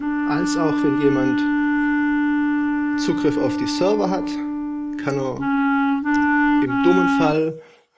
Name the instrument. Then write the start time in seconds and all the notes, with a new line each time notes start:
clarinet
0.00 D4
5.38 C#4
6.02 D4
6.65 C#4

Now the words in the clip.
als auch wenn jemand Zugriff auf die Server hat, kann er im dummen Fall